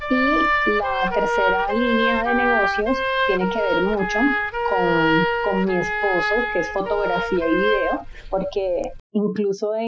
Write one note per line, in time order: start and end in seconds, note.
0.00 0.82 D5
0.82 1.10 C5
1.10 1.67 A#4
1.68 2.24 C5
2.24 2.81 G4
2.85 3.39 C5
3.39 3.97 A#4
3.98 4.52 G#4
4.52 5.66 A#4
5.67 6.81 G#4
6.85 7.40 A#4
7.40 7.97 C5